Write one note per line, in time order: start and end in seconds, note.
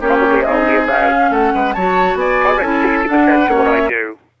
0.00 0.44 A#3
0.00 0.44 C#4
0.00 0.43 G4
0.00 0.42 C#5
0.42 0.89 C4
0.42 0.88 D#4
0.42 1.30 G#4
0.42 0.85 D#5
0.88 1.75 C#4
0.88 1.30 C#4
0.88 1.32 F5
1.30 1.52 A3
1.30 1.52 A4
1.30 1.73 F#5
1.54 1.75 G#3
1.54 1.74 B4
1.73 2.14 F#3
1.73 2.62 F#4
1.73 2.18 C#5
1.73 2.16 A5
2.14 2.58 B3
2.14 2.61 D5
2.14 3.04 G#5
2.61 3.04 C#4
2.61 3.04 E4
2.61 3.26 A4
3.04 3.48 D4
3.04 3.69 F#5
3.28 3.50 B4
3.48 3.90 A#3
3.48 3.90 C#4
3.48 3.90 C#5
3.69 3.90 E5